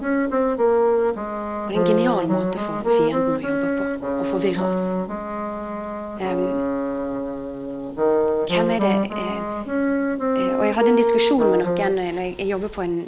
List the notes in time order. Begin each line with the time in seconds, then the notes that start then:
0.00 C#4
0.30 C4
0.57 A#3
1.15 G#3
1.73 F3
2.27 F#3
2.55 G#3
2.83 A#3
3.11 C4
3.41 C#4
4.00 C#3
4.55 F#3
5.07 G#3
6.22 C#3
7.96 D#3
8.48 F3
8.78 G3
9.09 G#3
9.65 C#4
10.18 C4
10.77 A#3
11.37 D#3
11.63 F3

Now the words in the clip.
Og det er en genial måte for fienden å jobbe på. Å forvirre oss. Hvem er det eh, eh, Og jeg hadde en diskusjon med noen når jeg, jobber på en,